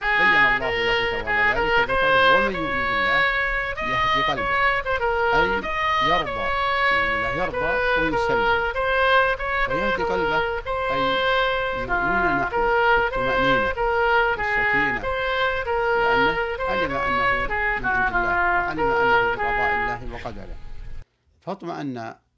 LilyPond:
\new Staff \with { instrumentName = "oboe" } { \time 4/4 \tempo 4 = 96 gis'4 ais'4 gis'8 ais'8 c''4 | cis''2 dis''4 cis''8. c''16 | ais'4 dis''4 cis''2 | b'4 ais'4 c''4 cis''8 c''8 |
ais'4 c''2 f'4 | ais'4 c''4 ais'4 gis'4 | c''4 ais'4. c''8 cis''4 | gis'8 fis'8 f'4 ais'4 gis'4 | }